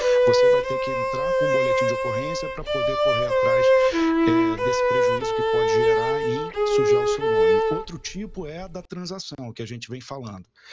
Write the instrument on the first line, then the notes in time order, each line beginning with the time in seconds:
violin
0.00 B4
0.63 C5
2.66 D5
3.28 C5
3.92 E4
4.57 B4
5.20 A4
6.54 G#4
7.19 A4